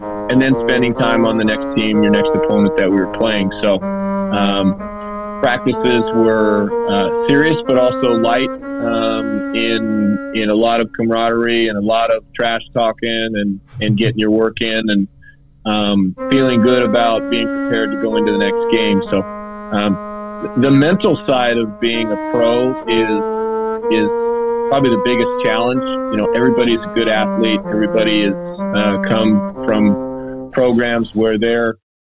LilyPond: \new Staff \with { instrumentName = "bassoon" } { \time 4/4 \tempo 4 = 63 gis,8 ais,8 c8 cis8 dis4 gis,4 | g4 gis4 a4 ais4 | c'4 cis'2 cis4~ | cis1~ |
cis4 c'4 cis'4 ais4 | gis2. dis'4 | a4 ais4 b4 c'8 ais8 | gis8 g8 f4 g4 c4 | }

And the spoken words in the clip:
and then spending time on the next team, your next opponent that we were playing. So, um, practices were uh, serious, but also light um, in in a lot of camaraderie and a lot of trash talking and and getting your work in and um, feeling good about being prepared to go into the next game. So um, the mental side of being a pro is is probably the biggest challenge. You know, everybody's a good athlete. Everybody has uh, come from programs where they're